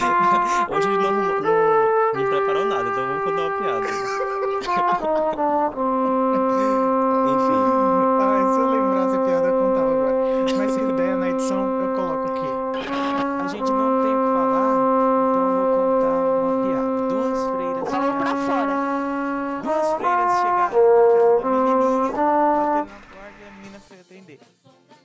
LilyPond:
\new Staff \with { instrumentName = "trombone" } { \time 4/4 \tempo 4 = 84 f'4 g'4 a'4 g'4~ | g'2~ g'8 f'8 dis'8 d'8 | c'1~ | c'1~ |
c'2 cis'4 c'4~ | c'1~ | c'4 cis'2~ cis'8 dis'8 | f'4 ais4 c'4 d'4 | }